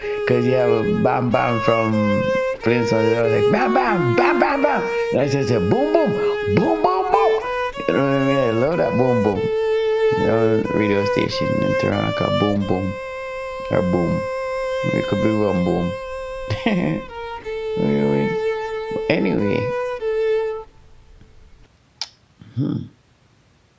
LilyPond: \new Staff \with { instrumentName = "violin" } { \time 4/4 \tempo 4 = 93 gis'2 cis''4 c''4 | ais'4 gis'8 fis'8 f'4 ais'4 | gis'2. a'8 b'8 | cis''4. b'4 a'4.~ |
a'8 b'4 c''4 d''4 c''8~ | c''1~ | c''2~ c''8 ais'8 a'4~ | a'2 b'4 a'4 | }